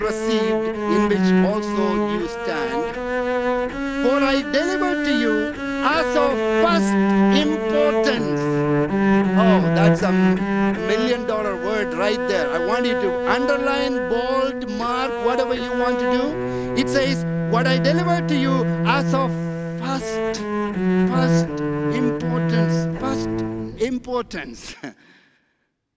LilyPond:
\new Staff \with { instrumentName = "cello" } { \time 4/4 \tempo 4 = 81 a4 gis8 fis8 gis4 ais4 | b4 cis'4 d'4. cis'8 | b8 a8 g4 a4 d4 | g8 fis8 e8 fis8 g8 a8 b4~ |
b1 | ais4 b4 b,4 e4~ | e2. a8 gis8 | fis8 e8 d4 e4 a,4 | }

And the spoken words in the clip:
received, in which also you stand. For I delivered to you as of first importance. Oh, that's a million dollar word right there. I want you to underline, bold, mark, whatever you want to do. It says, What I delivered to you as of first, first importance, first importance.